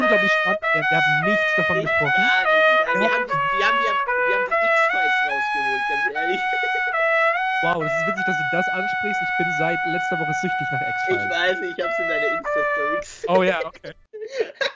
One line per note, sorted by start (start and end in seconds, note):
0.00 0.60 D#5
0.62 0.81 E5
0.81 1.22 F#5
1.22 1.83 D#5
1.85 2.05 E5
2.05 2.45 F#5
2.45 2.85 D#5
2.86 3.27 B4
3.29 4.06 C#5
4.06 4.47 B4
4.50 4.89 E5
4.89 5.29 F#5
5.29 6.11 G#5
6.14 6.92 F#5
6.92 7.33 E5
7.33 7.74 F#5
7.80 8.16 E5
8.16 11.81 F#5
11.81 12.43 E5
12.45 13.06 D5